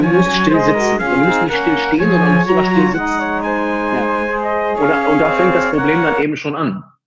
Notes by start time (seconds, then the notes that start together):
0.00 F3 C#4 C#5 G#5
0.27 F#3
0.49 G#3 G#4 C5 D#5
0.73 F#4 A#4
0.98 C#4 F4 G#4 F5
1.24 C4 D#4
1.47 A#3 C#4 A#4 F#5
1.97 F3 G#4 C#5 G#5
2.46 F#3 F#4 A#5
2.69 F4
2.92 G#3 D#4 D#5 F#5
3.19 C#5
3.42 C5 G#5
4.27 G#4
4.42 D#5
4.75 C#4 C#5 F5
5.26 C4
5.74 A#3 A#4 F#5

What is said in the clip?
du musst still sitzen. Du musst nicht still stehen, sondern du musst sogar still sitzen. Ja. Und, und da fängt das Problem dann eben schon an.